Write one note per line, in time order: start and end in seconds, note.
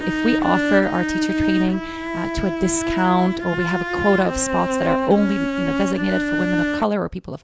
0.00 0.42 D#4
0.42 0.83 D4
0.83 1.69 D#4
1.70 3.40 E4
3.40 4.25 F4
4.27 5.12 C4
5.12 5.96 C#4
5.96 6.81 D4